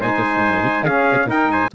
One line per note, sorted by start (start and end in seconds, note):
0.00 0.84 G#3
0.00 0.84 D#4
0.00 0.84 C5
0.00 0.84 G#5
0.84 1.26 C#4
0.84 1.27 C#4
0.84 1.26 G#4
0.84 1.27 F5
1.26 1.68 D#4
1.26 1.50 A#4
1.26 1.51 G5
1.51 1.68 C5
1.51 1.68 G#5